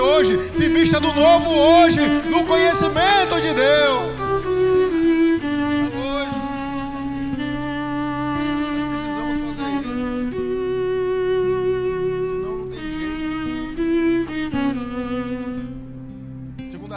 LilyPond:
\new Staff \with { instrumentName = "viola" } { \time 4/4 \tempo 4 = 122 fis'4 e'4 d'4 e'4 | d'8 e'8 fis'8 g'8 a'2~ | a'8 g'8 fis'4 e'4 d'4 | cis'2. d'4~ |
d'2.~ d'8 cis'8 | b4 fis'2.~ | fis'2 dis'2 | e'4 dis'8 cis'8 b2 | }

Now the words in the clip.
hoje. Se vista do novo hoje. No conhecimento de Deus hoje. Nós precisamos fazer isso. Senão não tem jeito. Segunda